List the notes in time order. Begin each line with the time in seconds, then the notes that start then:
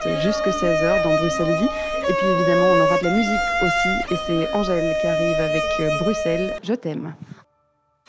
0.00 D#5
2.03 C#5
3.02 F5
4.07 D#5